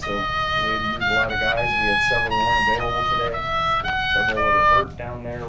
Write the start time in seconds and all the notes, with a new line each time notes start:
0.02 D#5
1.00 F5
1.29 F#5
1.56 G#5
2.30 A#5
2.79 D#5
3.32 E5
3.83 F#5
4.36 D5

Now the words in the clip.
So we had to use a lot of guys. We had several that weren't available today. We had several that are hurt down there.